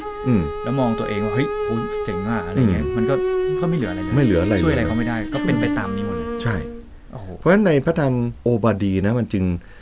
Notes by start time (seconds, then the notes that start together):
0.00 G#4
2.79 F#4
3.81 D#4
5.31 D4
5.80 A#3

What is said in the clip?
อืมแล้วมองตัวเองว่าเฮ้ยโหเจ๋งอะอะไรเงี้ยอืมมันก็ก็ไม่เหลืออะไรเลยไม่เหลืออะไรช่วยอะไรเลยเขาไม่ได้ ก็ช่วยเป็นไปตามนี้หมดเลย ใช่โอ้โหเพราะฉะนั้นในพระธรรมโอบาดีนะมันจึง